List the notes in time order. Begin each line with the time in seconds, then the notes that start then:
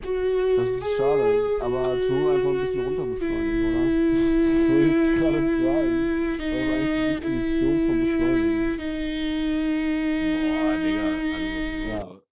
0.03 F#4
0.81 G#4
1.61 F#4
3.20 E4
6.39 D#4
7.23 E4
8.78 D#4